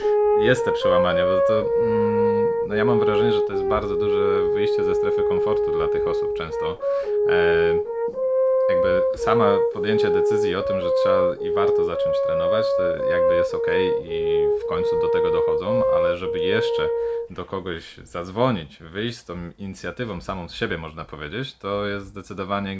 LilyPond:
\new Staff \with { instrumentName = "horn" } { \time 4/4 \tempo 4 = 111 gis'4 ais'8 c''8 cis''4 ais'4~ | ais'4 gis'4. g'8 gis'4~ | gis'1 | ais'8 cis''8 gis'4. ais'8 c''4~ |
c''4 ais'4 gis'4. cis''8 | c''4 gis'4 cis''2 | c''4 ais'4 gis'4 ais'4~ | ais'4 c''4 ais'2 | }